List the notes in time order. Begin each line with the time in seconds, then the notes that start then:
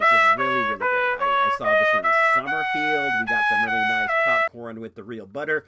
0.00 E5
0.37 C#5
0.80 B4
1.19 C#5
1.63 D#5
2.02 E5
2.46 F#5
3.26 G#5
3.67 F#5
4.08 E5